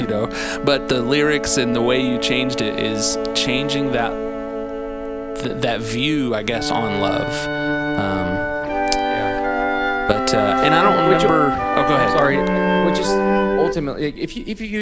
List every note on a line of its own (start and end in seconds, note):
0.00 6.49 A3
0.00 6.51 C#4
0.00 8.70 A4
0.00 6.51 E5
6.49 8.66 D3
6.49 10.13 D4
6.49 8.68 F#5
8.68 10.13 B3
8.68 12.32 G4
8.68 9.41 G5
9.43 10.13 F5
10.13 11.57 C4
10.13 11.58 C4
10.13 11.57 E5
11.57 12.30 B3
11.57 13.76 D4
11.57 12.30 D5
12.30 13.02 F#3
12.30 13.05 A4
12.30 13.02 C5
13.02 13.75 G3
13.02 13.77 G4
13.02 13.74 B4